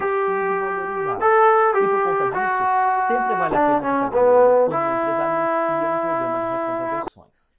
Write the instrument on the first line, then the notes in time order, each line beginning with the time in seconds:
trombone
0.00 G4
1.21 A4
1.74 G4
2.34 F#4
3.53 D4
3.82 C#4
4.13 B3
4.71 E4